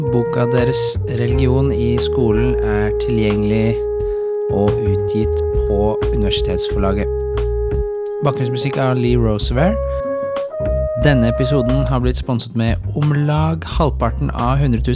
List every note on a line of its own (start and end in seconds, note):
0.00 0.95 A#4
1.00 9.54 G#4
9.54 10.49 C#5
10.50 11.93 D#5